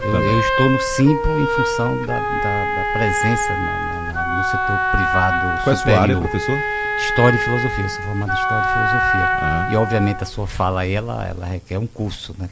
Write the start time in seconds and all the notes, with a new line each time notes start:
0.00 C5
1.05 A#4
2.07 G#4
4.13 F#4
6.23 G#4
8.26 F#4